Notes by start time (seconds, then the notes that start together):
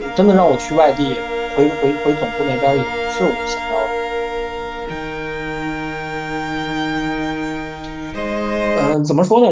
0.00 A#3 D4 A#4 F5
4.87 D#3 D#4 G5
8.14 G#3 C5 D#5